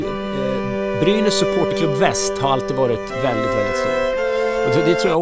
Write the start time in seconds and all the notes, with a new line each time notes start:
0.00 G3 G4 B4 D5
3.09 C4 C5 E5
3.61 B3
4.15 A3 A4 F5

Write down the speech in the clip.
eh, Brynäs supporterklubb Väst har alltid varit väldigt, väldigt stor. Och det tror jag